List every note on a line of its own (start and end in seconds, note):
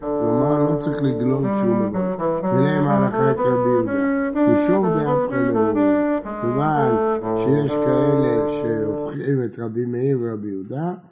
0.01 1.42 D3
1.42 1.90 G3
1.93 2.17 F#3
2.17 2.41 E3
2.41 2.86 F#3
2.86 3.10 G3
3.10 3.34 A3
3.36 3.84 B3
3.84 4.32 C#4
4.33 4.81 D4
4.81 5.04 A3
5.04 5.28 B3
5.29 5.53 C#4
5.53 5.73 A3
5.73 6.21 D4
6.24 6.72 G#3
6.74 7.20 A3
7.20 7.66 A2
7.66 9.10 D3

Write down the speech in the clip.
כלומר, לא צריך לגלול כשהוא מברך. ולהם ההלכה כרבי יהודה. משום דעה פחלהו, כיוון שיש כאלה שהופכים את רבי מאיר ורבי יהודה,